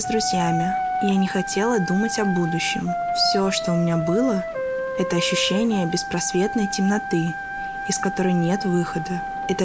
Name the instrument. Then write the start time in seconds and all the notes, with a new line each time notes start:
flute
0.00 F#5
1.14 G5
2.85 F5
3.41 E5
4.53 C5
5.69 G5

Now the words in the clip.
с друзьями. Я не хотела думать о будущем. Все, что у меня было, это ощущение беспросветной темноты, из которой нет выхода. Это